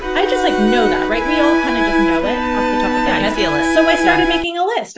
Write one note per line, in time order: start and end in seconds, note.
0.00 1.12 D#4
0.00 1.12 F#4
0.00 4.44 B4
0.00 1.11 F#5
1.11 2.22 E4
1.11 2.22 G#5
2.22 3.33 B3
2.22 3.34 D#4
2.22 3.35 A5
3.35 4.44 E4
3.35 4.44 G#5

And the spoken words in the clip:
I just like know that, right? We all kind of just know it off the top of Yeah, my head. feel it. So I started Yeah. making a list.